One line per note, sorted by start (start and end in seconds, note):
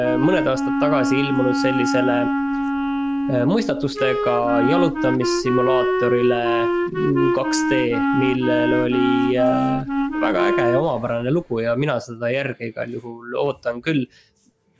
0.00 0.49 D#4
0.49 3.93 C#4
3.94 4.42 G#4
4.42 4.91 C#4
4.92 5.16 D#4
5.18 5.42 F4
5.42 6.40 F#4
6.40 6.90 F4
6.91 7.13 F#4
7.13 7.37 F4
7.39 7.88 D#4
7.88 8.37 C#4
8.38 8.87 D#4
8.87 9.33 C#4
9.33 9.82 C4
9.85 10.09 C#4
10.09 10.33 D#4
10.34 10.83 F4